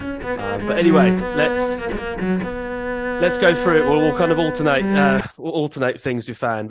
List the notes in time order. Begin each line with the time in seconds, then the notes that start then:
0.00 C#4
0.22 B3
0.39 A#3
0.60 G#3
0.81 F#3
1.19 B3
1.79 A#3
1.92 G#3 A#3
2.20 F#3
2.43 B3
4.78 G3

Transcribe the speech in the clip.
Um, but anyway, let's let's go through it. We'll, we'll kind of alternate uh, we'll alternate things we found.